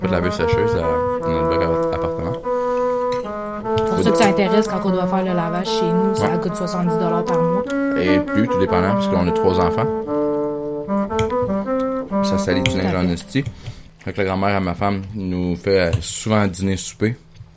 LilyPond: \new Staff \with { instrumentName = "bassoon" } { \time 4/4 \tempo 4 = 149 fis8 gis8 ais4 b4 e4~ | e2 b2 | gis4 a4 e4 a8 gis8 | fis4 gis4 a2 |
gis4 a4 b4 cis'4 | d'8 cis'8 b8 a8 g4 a4~ | a4 d2 g8 a8 | b8 g8 c'4 g4 c4 | }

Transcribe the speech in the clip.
pas de laveuse sécheuse à dans notre bloc app- appartement. Pour Faut ceux dire- que ça intéresse, quand on doit faire le lavage chez nous, ça Ouais. coûte 70$ par mois. Et plus, tout dépendant, parce qu'on a trois enfants. Ça salit du linge en esti. Fait que la grand-mère à ma femme nous fait euh, souvent dîner souper.